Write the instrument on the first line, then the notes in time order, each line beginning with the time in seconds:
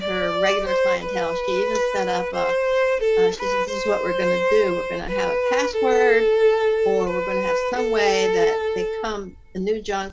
violin
0.00 D5
0.65 C5
1.00 B4
2.33 C5
3.00 A4
3.38 B4
3.66 C5
5.08 B4
5.73 A4
7.06 B4
7.75 A4